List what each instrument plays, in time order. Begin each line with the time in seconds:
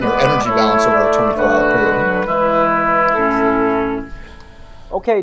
0.00 bassoon G#3, clarinet B3, oboe B4, flute D5
0.43 clarinet A3, bassoon A3, oboe E4, flute C#5
0.92 flute D5
1.34 bassoon D3, oboe F#4, flute B4
1.80 clarinet G#3
2.02 clarinet F#3
2.24 bassoon E3, clarinet G#3, oboe E4
3.12 bassoon A2, clarinet C#4, flute A4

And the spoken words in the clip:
your energy balance over a 24 hour period. Excellent. Okay,